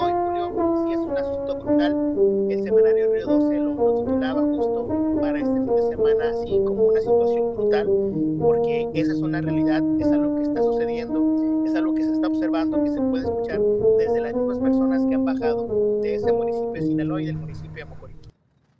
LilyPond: \new Staff \with { instrumentName = "tuba" } { \time 4/4 \tempo 4 = 111 f'4 e'4 cis'4 d'4 | g4 a4 d'4 ais8 c'8 | d'8 ais8 dis'8 d'8 c'8 ais8 a8 ais8 | g8 a8 ais4 gis8 g8 dis8 ais8~ |
ais8 dis4 dis'4 d'4 ais8~ | ais8 dis'2. d'8 | c'8 ais8 gis8 a8 ais8 b8 c'4~ | c'8 ais8 gis4 ais4 dis4 | }